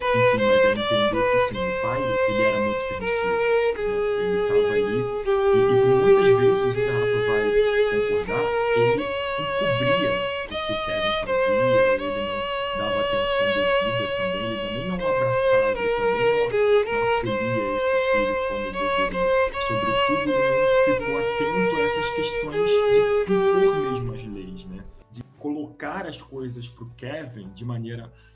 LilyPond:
\new Staff \with { instrumentName = "violin" } { \time 4/4 \tempo 4 = 80 b'8 c''8 d''8 b'8 c''2 | ais'4 gis'2 g'4~ | g'4 gis'2 ais'4 | cis''2 dis''4 c''4 |
cis''1 | c''4 ais'4 gis'8 ais'8 c''4~ | c''4 cis''8 c''8 cis''4 c''4 | ais'2 gis'4 g'4 | }